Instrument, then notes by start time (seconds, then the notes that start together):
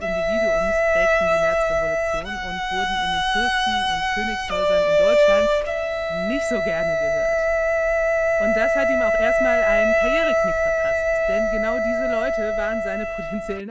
violin
0.00 E5
2.24 F#5
4.49 D5
5.66 E5